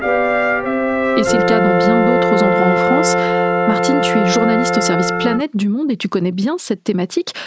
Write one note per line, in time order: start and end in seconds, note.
0.00 0.64 B3
0.00 1.24 G4
0.00 0.61 D5
0.00 0.62 F5
0.61 1.26 C4
0.61 5.41 C5
0.61 1.24 E5
1.24 5.41 F3
1.24 5.41 A4
1.24 5.41 F5